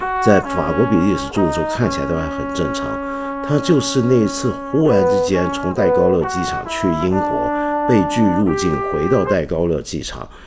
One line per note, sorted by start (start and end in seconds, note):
0.00 0.43 F#4
0.43 1.34 C#4
1.36 1.80 D#4
1.80 4.84 C#4
4.86 5.31 B3
5.31 5.75 C#4
5.75 6.20 B3
6.22 6.65 F#4
6.65 7.10 E4
7.10 8.46 D4
8.47 9.26 G4
9.26 9.34 C5